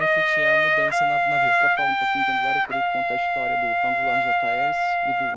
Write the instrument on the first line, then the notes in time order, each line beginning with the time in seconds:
trumpet
0.00 D#5
0.90 F5
1.77 G5
2.71 F5